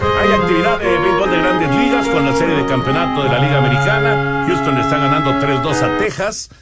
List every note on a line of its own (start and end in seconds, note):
0.00 0.19 G#3
0.00 0.81 G#4
0.00 0.79 C5
0.00 0.40 D#5
0.19 0.39 G3
0.40 0.60 F3
0.40 0.81 F5
0.60 0.80 G#3
0.81 1.19 A#3
0.81 1.22 F4
0.81 1.23 A#4
0.81 1.22 C#5
1.19 1.59 C4
1.19 1.62 D#4
1.19 2.03 G#4
1.19 1.62 D#5
1.60 2.01 C#4
1.60 2.84 C#4
1.60 2.43 F5
2.03 2.43 A#3
2.03 2.83 A#4
2.43 2.84 F#3
2.43 3.25 D#5
2.83 3.24 G#3
2.83 3.21 C4
2.83 6.06 G#4
3.21 5.26 C#3
3.21 5.65 C#4
3.21 4.46 F5
4.46 5.67 E5
5.26 5.66 C#4
5.66 6.06 B3
5.66 6.06 D#4
5.66 6.06 D#5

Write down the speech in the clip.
Hay actividad de béisbol de grandes ligas con la serie de campeonato de la Liga Americana. Houston le está ganando 3-2 a Texas.